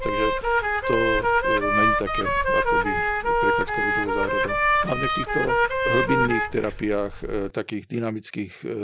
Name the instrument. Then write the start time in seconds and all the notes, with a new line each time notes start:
oboe
0.00 C5
0.42 A#4
0.61 G#4
0.82 C5
1.22 A#4
1.41 C5
1.60 D5
2.05 D#5
2.24 C#5
2.44 C5
2.64 A#4
2.84 G#4
3.24 A#4
3.67 G#4
4.07 A#4
4.27 C5
4.47 D5
4.86 D#5
5.26 G#4
5.47 A#4
5.69 C5
6.07 A#4
6.28 G#4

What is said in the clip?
Takže to e, není také akoby prechádzka rúžovou záradou. Hlavne v týchto hlbinných terapiách, e, takých dynamických e,